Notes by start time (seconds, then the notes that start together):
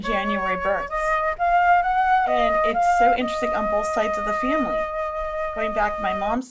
0.03 C#5
0.89 D#5
1.38 F5
1.82 F#5
2.27 D#5
2.73 F5
3.19 D#5